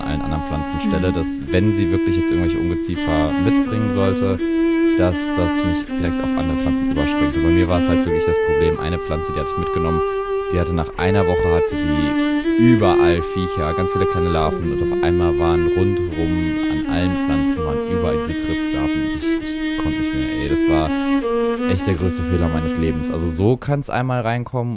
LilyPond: \new Staff \with { instrumentName = "viola" } { \time 4/4 \tempo 4 = 82 cis'2 e'2 | d'8 cis'8 b4 e'4 d'4 | c'4. d'8 e'8 c'8 a'4 | g'2. a'4 |
d'4 e'8 f'8 g'2 | f'2 dis'4 cis'4 | ais4 dis'4~ dis'16 e'16 dis'4. | e'8 cis'8 ais8 b16 cis'16 b2 | }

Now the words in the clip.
allen anderen Pflanzen stelle, mhm. dass wenn sie wirklich jetzt irgendwelche Ungeziefer mitbringen sollte, dass das nicht direkt auf andere Pflanzen überspringt. Und bei mir war es halt wirklich das Problem, eine Pflanze, die hatte ich mitgenommen, die hatte nach einer Woche hatte die überall Viecher, ganz viele kleine Larven oh. und auf oh. einmal waren rundherum an allen Pflanzen waren überall diese Tripslarven und ich, ich konnte nicht mehr, ey, das war echt der größte Fehler meines Lebens. Also so kann es einmal reinkommen